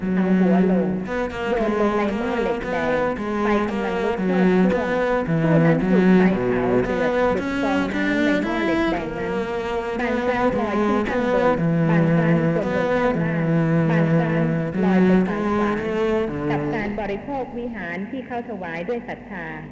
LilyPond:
\new Staff \with { instrumentName = "cello" } { \time 4/4 \tempo 4 = 114 fis2 b8 ais8 gis4 | ais4 b4 gis4 ais4 | fis4 b4 e4 fis4 | b,4 b4 cis'4 d'4 |
e'4 ais2 b4 | gis4 b4 e2 | b4 e2. | fis4 gis4 a4 d4 | }